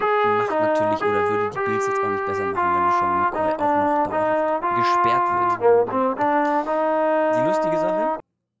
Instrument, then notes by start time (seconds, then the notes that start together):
trombone
0.00 G#4
0.49 D#4
1.00 G#4
1.55 G4
2.55 F4
3.34 D#4
3.59 D4
4.11 D#4
4.62 F4
5.59 A#3
5.90 C4
6.17 D4
6.65 D#4